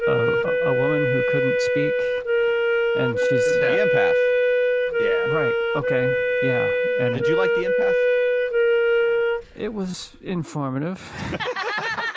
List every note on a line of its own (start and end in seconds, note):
0.00 0.44 A#4
0.44 2.23 B4
2.24 3.14 A#4
3.14 4.91 B4
4.91 5.81 A#4
5.82 7.16 B4
7.18 7.63 A#4
7.63 8.51 B4
8.51 9.40 A#4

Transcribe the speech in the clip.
a, a woman who couldn't speak, and she's The empath. yeah. right. Okay, yeah, and Did it, you like the empath? it was informative.